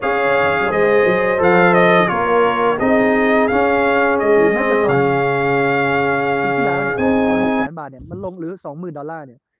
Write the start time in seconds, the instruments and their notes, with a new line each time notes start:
0.00 tuba C#4, trombone G#4, horn C#5, trumpet F5
0.68 tuba G#3, horn C5, trumpet D#5
1.05 tuba F#3
1.38 tuba F3, trombone A4, trumpet F5
1.73 trumpet D#5
2.07 tuba A#3, trombone F4, horn A#4, trumpet C#5
2.79 tuba C4, trombone D#4, horn G#4, trumpet D#5
3.47 trombone C#4, tuba C#4, trumpet F5
4.19 tuba G#3, trumpet D#5
4.53 trombone C4
4.87 tuba C#3, trombone C#4, trumpet F5
6.97 tuba C4, trombone D#4, trumpet G#5